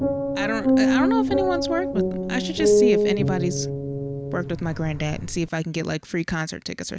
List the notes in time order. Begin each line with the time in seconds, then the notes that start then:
0.00 C#4
0.64 C4
1.30 C#4
1.94 F#3
2.58 G#3
3.18 C#3